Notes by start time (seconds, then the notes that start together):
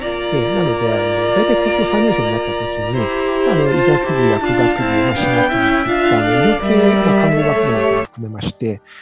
0.00 A#3 F4 D5 A#5
2.93 E4 G4 C5
3.66 F4 A5
4.03 E4 G4
4.40 D4 F4 F5
4.77 C4 E4
5.15 B3 D4 G5
5.48 C#4 E4 E5
5.86 D4 F4 F5
6.21 A4 D5
6.59 G3 A#4 E5
7.31 A3 A4
7.38 C#5
7.72 G4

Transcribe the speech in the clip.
え、なのであの、大体高校3年生になったときに、あの医学部、薬学部、まあ、歯学部といったあ医療系、まあ、看護学部なんかも含めまして、